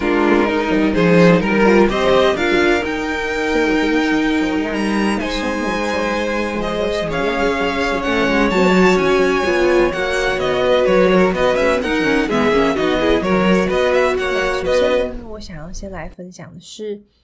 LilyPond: <<
  \new Staff \with { instrumentName = "violin" } { \time 4/4 \tempo 4 = 127 ais'2 c''4 ais'4 | dis''4 f''4 g''2~ | g''2 ais''4 gis''4~ | gis''2 dis''4 f''4~ |
f''4 fis''4 a''4 gis''4~ | gis''4 fis''4 dis''4 cis''4 | dis''8 e''8 fis''4 e''4 dis''4 | cis''4 dis''8 e''8 fis''4 dis''4 | }
  \new Staff \with { instrumentName = "violin" } { \time 4/4 f'4 dis'4 gis'4 ais'4 | c''4 ais'2.~ | ais'2. c''4~ | c''2. cis''4~ |
cis''1~ | cis''2~ cis''8 b'4 ais'8 | b'4 ais'4 gis'4 fis'8 gis'8 | ais'4 b'4 cis''4 b'4 | }
  \new Staff \with { instrumentName = "viola" } { \time 4/4 d'4 dis'2~ dis'8 f'8 | g'4 f'4 dis'2~ | dis'1~ | dis'2 gis'2~ |
gis'4 cis'4 fis'2 | f'4 fis'2.~ | fis'4 dis'8 cis'8 b8 cis'8 dis'8 e'8 | fis'1 | }
  \new Staff \with { instrumentName = "cello" } { \time 4/4 gis4. g8 f4 g4 | c'4 d'4 dis'2~ | dis'2 g4 gis4~ | gis2. cis'4~ |
cis'4 a8 gis8 fis4 cis'4 | b4 ais4 b4 fis4 | b8 cis'8 dis'4 gis8 ais8 b4 | fis4 b4 ais4 b4 | }
>>